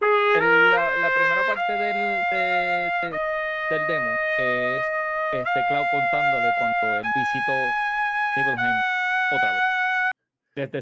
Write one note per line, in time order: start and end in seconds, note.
0.01 0.40 G#4
0.40 0.77 A#4
0.77 1.55 C5
1.55 3.11 F5
3.11 5.44 D#5
5.44 7.00 F5
7.02 8.57 G#5
8.57 10.12 F#5